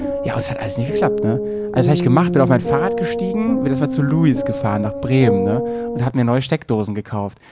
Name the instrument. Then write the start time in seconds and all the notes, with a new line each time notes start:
tuba
0.00 C#4
0.87 G#3
1.75 F3
2.64 A#3
3.46 C4
4.35 C#4
5.20 A#3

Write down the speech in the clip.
Ja, und es hat alles nicht geklappt, ne? Also das habe ich gemacht, bin auf mein Fahrrad gestiegen, bin erstmal zu Louis gefahren, nach Bremen, ne? Und habe mir neue Steckdosen gekauft.